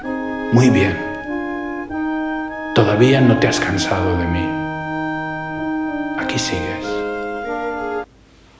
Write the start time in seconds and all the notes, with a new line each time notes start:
0.00 C4 D#4 G#4 G#5
0.61 C#4
0.92 D#4
1.24 D4 F4 A#4
1.88 D#4 G5
2.49 G#5
3.11 D4 F4
3.70 D#4 G5
4.33 D#3
5.57 D#4
5.87 D4
6.19 C4 C5
6.49 A#3
6.82 G#3 F5
7.43 A#3 D4 A#4
7.77 G#4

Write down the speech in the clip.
Muy bien. Todavía no te has cansado de mí. Aquí sigues.